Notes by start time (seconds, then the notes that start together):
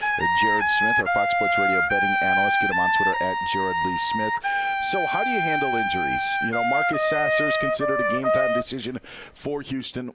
0.00 G#5
0.20 A#5
0.60 G#5
1.05 F5
1.89 G5
2.71 A5
3.13 A#5
4.43 G5
6.52 F5
6.92 D#5
7.79 D5
8.23 D#5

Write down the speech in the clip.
Uh, Jared Smith, our Fox Sports Radio betting analyst. Get him on Twitter at Jared Lee Smith. So, how do you handle injuries? You know, Marcus Sasser is considered a game time decision for Houston.